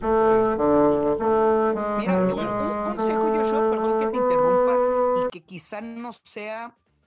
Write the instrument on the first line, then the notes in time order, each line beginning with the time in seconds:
bassoon
0.02 A3
0.57 D3
1.19 A3
1.74 G#3
2.05 F#3
2.36 G#3
2.96 A3
4.12 B3